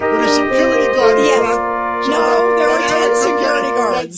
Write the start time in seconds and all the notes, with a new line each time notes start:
0.00 D#4 G4 A#4 D#5
0.22 D4
0.49 C4 C5
0.71 A#3
0.99 A3 F4
1.43 A#3 A#4 D5